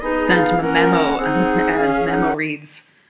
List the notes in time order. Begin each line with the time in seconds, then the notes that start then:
0.00 B3 D#4 G#4 D#5
0.32 F5
0.59 A#3 C#4 A#4 F#5
1.16 C4 D#4 G#4
1.76 C#4 F5
2.07 D#4 F#5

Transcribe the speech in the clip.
sent him a memo, and the, and the memo reads